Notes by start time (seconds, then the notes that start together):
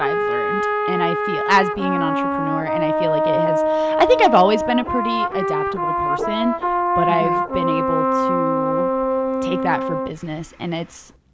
0.00 G#4
1.77 C#4
2.64 D#4
4.86 F4
5.31 G4
5.75 F4
6.21 E4
6.61 F4
7.48 C4